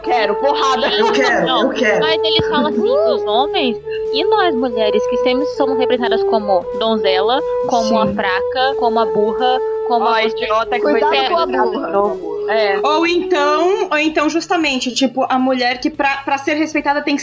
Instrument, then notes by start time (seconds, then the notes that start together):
horn
0.02 A4
0.88 G#4
1.28 E4
1.74 A4
2.60 G#4
3.83 A4
4.68 B4
5.54 A4
5.97 G4
6.40 C5
6.62 B4
6.88 A4
7.30 B4
7.71 C5
8.15 B4
8.58 A4
10.62 G#4
11.33 F#4
11.75 E4
11.97 F#4
12.20 G#4
13.05 F#4